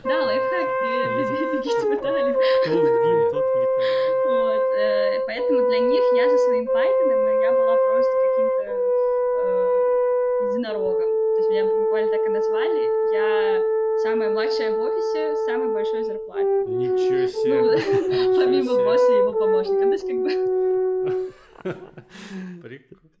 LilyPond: \new Staff \with { instrumentName = "horn" } { \time 4/4 \tempo 4 = 90 c''2~ c''8 ais'16 gis'16 cis''8 c''8 | ais'4 c''2. | b'2 c''2~ | c''4 b'2. |
a'1~ | a'1~ | a'8 g'8 fis'4 a'8. g'16 fis'4 | b'4 a'8 g'8 fis'2 | }